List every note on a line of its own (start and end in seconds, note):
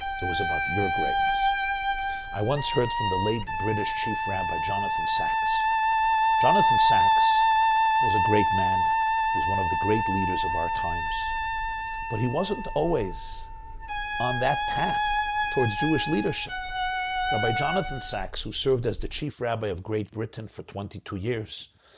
0.00 2.56 G5
2.56 3.43 A#5
3.46 13.87 A5
13.87 16.47 G#5
16.47 18.21 F#5